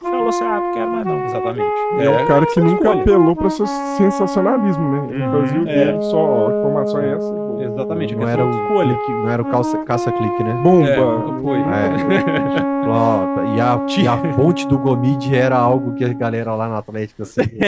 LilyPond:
\new Staff \with { instrumentName = "saxophone" } { \time 4/4 \tempo 4 = 117 f'2 fis'4 gis'4 | ais'4 gis'8 fis'8 f'8 dis'8 cis'4~ | cis'2 c'4 gis4~ | gis1~ |
gis16 gis'2 cis'8 dis'8 f'8.~ | f'4~ f'16 dis'4 cis'4.~ cis'16~ | cis'1~ | cis'1 | }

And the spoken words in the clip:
falou assim: ah, não quero mais não. Exatamente. E é, um cara que questão de nunca escolha. apelou pra esse sensacionalismo, né? Ele Uhum. fazia o É. dele só, ó, a informação é essa e boa. Exatamente. não, a era o escolha. clique, não era o caça-clique, né? Bomba. É, nunca foi. Nunca É. ó, E a, e a fonte do Gomide era algo que a galera lá no Atlético, assim,